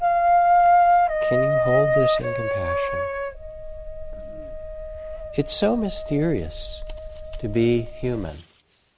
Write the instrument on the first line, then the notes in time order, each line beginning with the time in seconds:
flute
0.00 F5
1.08 D#5
2.22 C#5
3.32 D#5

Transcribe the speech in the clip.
Can you hold this in compassion? It's so mysterious to be human.